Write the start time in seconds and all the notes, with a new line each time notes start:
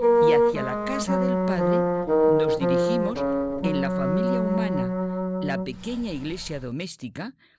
0.00 A#3
0.53 G#3
1.06 F#3
1.56 F3
2.05 D#3
2.60 F3
3.14 C#3
3.61 F#3